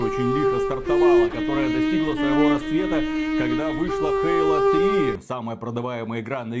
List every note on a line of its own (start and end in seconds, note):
0.00 0.85 G4
0.86 1.29 F4
1.32 2.16 D#4
2.16 2.59 D4
2.60 3.88 D#4
3.88 5.15 G4